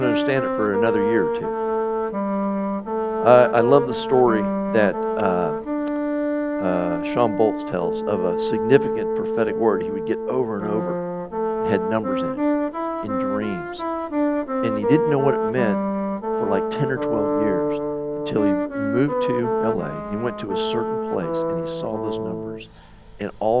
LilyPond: \new Staff \with { instrumentName = "bassoon" } { \time 4/4 \tempo 4 = 85 d'8 c'8 ais4 a4 g4 | a4 ais8 a8 g4 a4 | d'2. a4~ | a2. f4 |
a4 c'8 d'8 e'8 c'8 f'8 e'8 | d'8 c'8 ais8 a8 g4 a4 | d2 d'8 cis'8 b8 a8 | gis4 a4 e4 a,4 | }